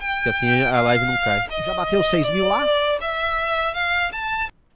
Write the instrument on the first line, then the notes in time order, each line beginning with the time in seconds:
violin
0.00 G5
0.72 F5
1.50 D#5
2.23 D5
3.00 E5
3.74 F5
4.12 A5